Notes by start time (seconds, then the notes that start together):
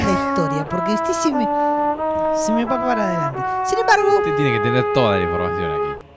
0.00 C#4
0.67 E4
1.32 D4
1.97 D#4
2.66 E4
3.33 F#4
3.97 G#4